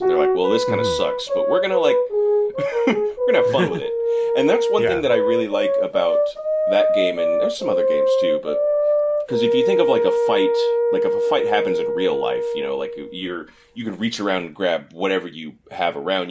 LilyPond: \new Staff \with { instrumentName = "horn" } { \time 4/4 \tempo 4 = 142 fis'4 b'2 cis''4 | b'4 gis'4 cis''8 ais'8 gis'8 b'8~ | b'8 ais'16 gis'16 ais'2. | b'4 cis''4 d''4 dis''4~ |
dis''4 d''4 c''2 | d''2 ais'2~ | ais'1~ | ais'1 | }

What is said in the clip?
They're like, well, this kind of mm-hmm. sucks, but we're gonna like we're gonna have fun with it. And that's one Yeah. thing that I really like about that game, and there's some other games too, but because if you think of like a fight, like if a fight happens in real life, you know, like you're you can reach around and grab whatever you have around